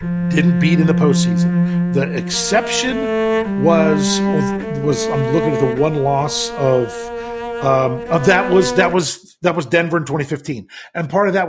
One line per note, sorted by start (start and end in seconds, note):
0.01 2.31 F3
2.31 2.89 A#3
2.90 3.45 A3
3.45 4.60 G3
4.61 5.76 A3
5.77 8.07 A#3
8.07 8.93 B3